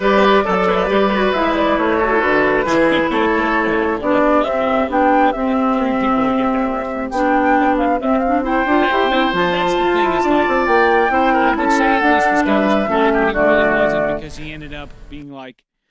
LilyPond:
<<
  \new Staff \with { instrumentName = "flute" } { \time 4/4 \tempo 4 = 135 d''2. e''8 d''8 | cis''4 b'2 cis''4~ | cis''4 d''4 e''4 g''4 | e''1 |
g''4. f''8 e''8 f''8 g''4~ | g''4 a''2. | g''2 a''8 g''8 fis''4 | e''2 d''2 | }
  \new Staff \with { instrumentName = "oboe" } { \time 4/4 b'4 a'8 b'2~ b'8~ | b'8 a'4. gis'4 a'4~ | a'4 g'2.~ | g'1~ |
g'2. c''4~ | c''2. d''4~ | d''4 c''8 ais'8 a'2 | b'4 a'8 g'8 fis'2 | }
  \new Staff \with { instrumentName = "clarinet" } { \time 4/4 g'4 a'4 g'8 fis'8 e'4~ | e'8 fis'16 e'16 fis'4 e'2~ | e'4 d'4 c'4 d'4 | c'1 |
d'2 c'8 d'8 e'8 f'8 | g'8 e'8 f'2.~ | f'4 e'2 d'4~ | d'4 cis'4 a2 | }
  \new Staff \with { instrumentName = "bassoon" } { \time 4/4 g4 fis4 g4 gis4 | a4 d4 e4 a4~ | a4 b4 c'4 b4 | c'1 |
b2 c'4. d'8 | e'8 c'8 f4 f'8 e'8 d'8 c'8 | ais4 c'4 cis'4 d'4 | g4 a4 d2 | }
>>